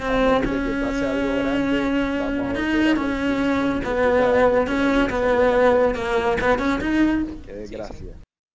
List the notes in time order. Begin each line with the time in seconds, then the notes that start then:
0.00 C4
0.44 C#4
2.55 D#4
2.96 C#4
3.84 B3
4.67 C#4
5.09 B3
5.94 A#3
6.40 B3
6.58 C#4
6.80 D#4